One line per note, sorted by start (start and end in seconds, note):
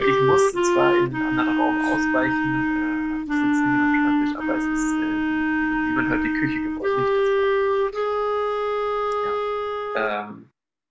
0.00 0.50 G4
0.53 1.08 F4
1.11 3.26 D#4
3.26 4.35 D4
4.36 6.81 D#4
6.81 7.90 G4
7.92 10.11 G#4